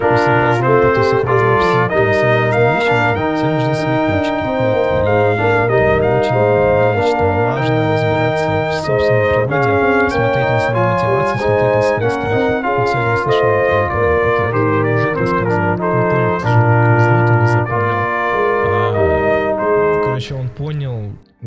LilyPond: <<
  \new Staff \with { instrumentName = "trumpet" } { \time 4/4 \tempo 4 = 95 ais'4 c''4 d''4 dis''4 | f''4 g''2. | f''4 dis''8 f''2~ f''8 | g''2 dis''4 f''4 |
g''4 gis''2 fis''4 | f''4 dis''4 d''4 c''8 d''8 | c''8 ais'8 c''4 ais'2 | d''2 dis''4 c''4 | }
  \new Staff \with { instrumentName = "horn" } { \time 4/4 f'4. g'8 a'4 ais'4~ | ais'2. c''4~ | c''8 ais'4. c''4 ais'4~ | ais'2 c''4 gis'4 |
cis''2 c''4 ais'4 | gis'8 ais'8 c''4 ais'2~ | ais'4 a'4 f'2 | ais'2. gis'4 | }
  \new Staff \with { instrumentName = "trombone" } { \time 4/4 d'4 c'4 f'4 dis'4~ | dis'8 d'8 dis'2.~ | dis'8 d'8 dis'2 d'4 | dis'2. cis'4~ |
cis'8 dis'8 f'4 dis'4 cis'8 dis'8 | f'2. g'4 | c'8 d'8 dis'4 d'2 | f'2 dis'2 | }
  \new Staff \with { instrumentName = "tuba" } { \time 4/4 ais4 a4 g8 f8 g4 | ais4 dis4 dis'8 d'8 c'8 ais8 | gis8 ais8 g4 gis4 ais4 | dis2 gis4 cis'8 c'8 |
ais4 f8 g8 gis4 ais8 c'8 | cis'4 a4 ais4 dis4 | f2 ais,2 | ais4 gis4 g4 gis4 | }
>>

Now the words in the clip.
У всех разный опыт, у всех разная психика, всем разные вещи нужны. Всем нужны свои ключики. Вот. И э, очень, я считаю, важно разбираться в собственной природе, смотреть на свои мотивации, смотреть на свои страхи. Вот сегодня я слышал, э, э, один мужик рассказывал, не помню, к сожалению, как его зовут, я не запомнил, а, короче, он понял,